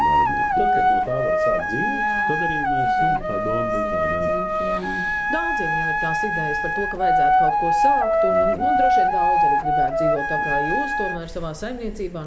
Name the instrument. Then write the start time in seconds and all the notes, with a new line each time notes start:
flute
0.00 A#5
0.26 G#5
0.51 F#5
1.06 D#5
1.59 G#5
2.64 F#5
3.19 D#5
4.81 G#5
6.97 F#5
7.48 G#5
8.01 E5
8.57 F#5
9.07 G#5
9.62 F#5
9.90 E5
10.15 G#5